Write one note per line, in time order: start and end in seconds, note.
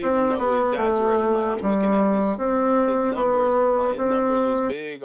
0.02 0.38 C4
0.38 0.76 B3
0.76 1.55 A3
1.62 2.37 G3
2.37 3.15 C4
3.15 3.94 B3
3.97 4.72 C4